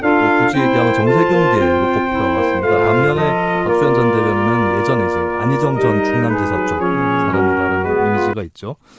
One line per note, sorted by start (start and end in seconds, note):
0.00 0.52 D4
0.00 0.54 F4
0.00 0.52 A4
0.00 0.53 F5
0.52 0.78 C4
0.52 1.04 E4
0.52 3.13 C5
0.52 1.05 G5
0.78 1.02 A#3
1.02 1.28 A3
1.02 2.09 F4
1.02 1.58 A5
1.31 1.57 A#3
1.59 2.36 C4
1.59 2.62 G5
2.10 2.62 E4
2.36 2.61 A#3
2.61 3.13 A3
2.61 5.76 F4
2.61 3.14 F5
3.13 3.65 F3
3.13 3.65 A4
3.13 3.68 D#5
3.65 5.74 A#3
3.65 6.27 A#4
3.65 5.75 D5
5.75 6.28 G3
5.75 6.79 D#4
5.75 6.27 D#5
6.28 6.54 G#3
6.28 7.30 G#4
6.28 6.80 B4
6.54 6.78 F#3
6.78 7.30 F3
6.78 7.83 C#4
6.78 7.32 C#5
7.30 7.82 F#3
7.30 8.09 F#4
7.30 7.84 A#4
7.83 8.33 G#3
7.83 8.33 B3
7.83 8.33 B4
8.09 8.33 F4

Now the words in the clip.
또 굳이 얘기하면 정세균계로 꼽혀왔습니다. 아. 반면에 박수현 전 대변인은 예전에 이제 안희정 전 충남지사 쪽 음흠. 사람이다라는 이미지가 있죠.